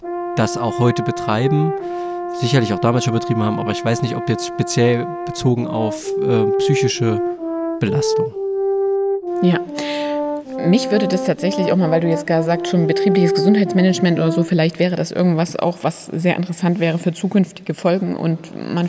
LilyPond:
\new Staff \with { instrumentName = "horn" } { \time 4/4 \tempo 4 = 132 f'2. g'4 | f'1~ | f'1~ | f'16 dis'4 g'2 f'8.~ |
f'16 e'4 a'4 g'4.~ g'16~ | g'16 f'4 d'4.~ d'16 c'4~ | c'4 d'4 c'8 d'8 e'8 f'8 | g'2 f'16 e'16 f'8 e'4 | }